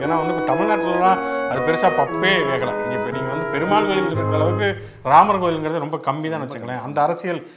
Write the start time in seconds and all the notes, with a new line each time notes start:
0.00 D#4 F#4 B4 F#5
0.50 E4 G#5
0.81 D#4
1.02 A#3 C#4 C#5 F#5
1.55 B3 F#4 B4 D#5
1.83 A#4
2.06 E3 E4 G#4 C#5
2.32 F#3
2.58 G#3 D#4 B4
3.10 C#3 E4 A#4
3.63 D#3 D#4 G4
3.91 C#4
4.12 G#2 C4 D#4 G#4